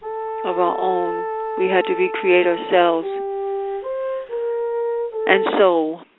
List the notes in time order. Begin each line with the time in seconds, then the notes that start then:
0.01 A4
3.01 G4
3.83 C5
4.29 A#4
5.12 A4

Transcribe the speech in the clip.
of our own. We had to recreate ourselves. And so